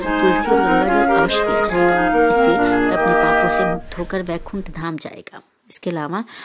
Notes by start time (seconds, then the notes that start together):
0.00 G#3 D#4 C5 G#5
0.44 A#3 C#4 A#4 F#5
0.63 C4 D#4
0.84 C#4 F4 G#4 F5
1.07 G4 A#4
1.27 G#3 G#4 C5 D#5
1.45 A#4
1.68 F3 F4 G#4 G#5
1.76 F5
1.92 D#4
2.12 A#3 A#4
2.32 C4
2.54 A#2 D4
2.71 G#4
2.85 D#5
2.95 D#3 A#3 G4